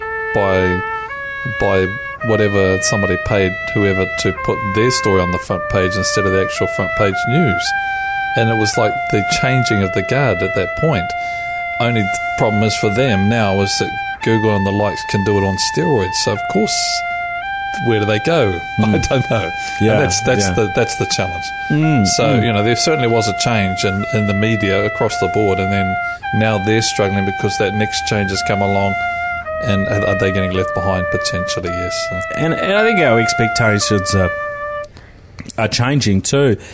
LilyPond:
\new Staff \with { instrumentName = "trumpet" } { \time 4/4 \tempo 4 = 55 a'4 cis''4 dis''4 e''4 | c''4 d''4 e''8 f''8 g''4 | f''4 e''4 f''2 | g''4 a''2 f''4 |
g''1 | f''2 e''4 f''4 | g''2 f''4 dis''4 | d''4 e''4 f''4 d''4 | }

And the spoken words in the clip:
by by whatever somebody paid whoever to put their story on the front page instead of the actual front page news. And it was like the changing of the guard at that point only problem is for them now is that Google and the likes can do it on steroids. So of course where do they go? I hmm. don't know. Yeah, and that's that's yeah. the that's the challenge. Hmm, so hmm. you know, there certainly was a change in, in the media across the board, and then now they're struggling because that next change has come along. And are they getting left behind potentially? Yes. So- and, and I think our expectations are are changing too.